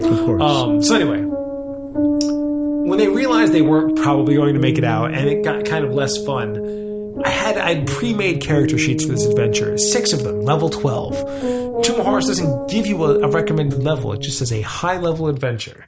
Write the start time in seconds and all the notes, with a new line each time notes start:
0.00 E4
0.64 D4
1.28 C#4
1.94 D4
3.24 D#4
4.54 D#3
5.19 G#3
7.16 C#4
7.82 C#3
8.48 D#3
9.13 G#3
11.08 C#4
11.41 B3
11.73 A#3
12.04 C4
12.39 C#4
12.99 G#3
13.67 C#3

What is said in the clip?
Of course. Um, so anyway, when they realized they weren't probably going to make it out, and it got kind of less fun, I had I had pre-made character sheets for this adventure, six of them, level twelve. Tomb of Horrors doesn't give you a, a recommended level; it just says a high level adventure.